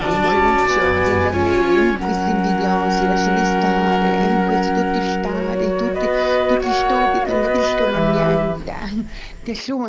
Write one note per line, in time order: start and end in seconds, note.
0.00 0.33 D4
0.00 1.33 F#4
0.00 1.32 D5
0.00 0.68 A5
0.33 0.66 C#4
0.66 1.32 B3
0.66 1.98 G#5
1.32 1.98 C#4
1.32 1.95 F4
1.32 1.98 C#5
1.95 5.95 F#3
1.95 5.25 C#4
1.95 5.94 A#4
1.95 5.27 F#5
5.28 7.91 F#4
5.28 5.94 C#5
5.94 6.60 B3
5.94 6.60 B4
5.94 6.59 D#5
6.60 7.26 A#3
6.60 7.27 C#5
6.60 7.24 F#5
7.24 7.94 B3
7.24 8.60 B4
7.24 7.90 D#5
7.91 8.59 E3
7.91 8.57 G4
7.91 8.58 E5